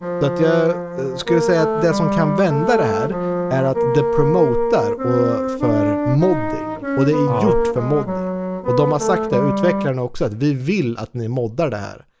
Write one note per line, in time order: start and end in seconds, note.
0.00 1.24 F3
1.25 1.55 A#3
1.55 1.86 A3
1.88 2.47 G3
2.47 3.09 A3
3.10 3.72 F3
3.73 4.97 A#3
4.97 5.58 C4
5.58 6.18 D4
6.18 6.80 D#4
6.81 7.10 C#4
7.10 7.41 B3
7.42 7.73 A#3
7.74 8.05 G#3
8.05 8.62 F#3
8.62 8.93 B3
8.98 9.29 A3
9.29 9.89 G3